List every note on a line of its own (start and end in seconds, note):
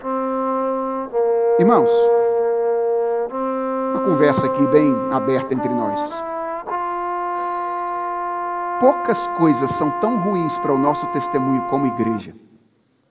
0.00 1.09 C4
1.09 3.29 A#3
3.29 5.52 C4
5.57 6.09 D4
6.09 6.65 E4
6.69 12.21 F4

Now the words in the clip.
Irmãos, uma conversa aqui bem aberta entre nós. Poucas coisas são tão ruins para o nosso testemunho como igreja.